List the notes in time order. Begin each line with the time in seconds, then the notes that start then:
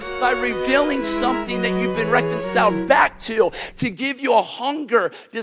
0.00 A#3 F#4 C#5 F#5
0.46 B3 B4 D#5
0.72 A#3
0.97 G#3 E4 E5
1.22 A#4
1.46 F#3 F#4 B4 D#5
1.94 E3 G#4 C#5
2.41 F#3 F#4 A#4
2.68 E4